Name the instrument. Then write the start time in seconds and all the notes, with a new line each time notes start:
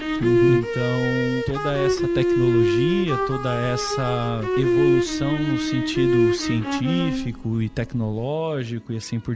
viola
0.00 D#4
0.22 F4
0.62 A#4
1.54 G#4
1.74 F#4
1.97 F4
3.08 G4
3.30 G#4
4.42 F#4
4.62 F4
5.06 D#4
5.94 F4
6.39 D#4
6.63 C#4
6.82 C4